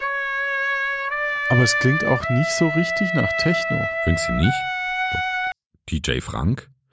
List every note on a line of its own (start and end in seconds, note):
0.00 1.10 C#5
1.10 2.21 D5
2.21 4.42 E5
4.42 5.52 F#5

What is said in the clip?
Aber es klingt auch nicht so richtig nach Techno. Findest du nicht? DJ Frank?